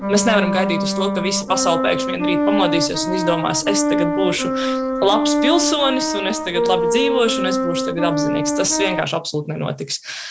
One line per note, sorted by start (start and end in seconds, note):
0.00 1.45 G3
1.47 2.18 C4
2.18 2.90 D4
2.91 3.63 D#4
3.63 4.36 D4
4.36 5.08 C4
5.08 5.76 D4
5.76 6.49 D#4
6.53 7.23 A#3
7.23 7.95 C4
7.95 8.67 D4
8.68 9.03 D#4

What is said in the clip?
Mēs nevaram gaidīt uz to, ka visi pasauli pēkšņi vienā rītā pamodīsies un izdomās, es tagad būšu labs pilsonis, un es tagad labi dzīvošu, un es būšu tagad apzinīgs. Tas vienkārši absolūti nenotiks.